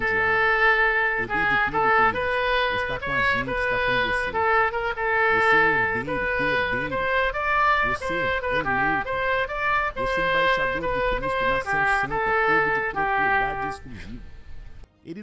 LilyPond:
\new Staff \with { instrumentName = "oboe" } { \time 4/4 \tempo 4 = 139 a'2. gis'4 | a'4 b'2 cis''4 | b'2 a'4 ais'8 a'8~ | a'2 b'2 |
c''4 d''4. c''4 b'8 | g'4 c''4 d''4 c''4~ | c''4 b'4 c''4 g'4 | a'2 g'2 | }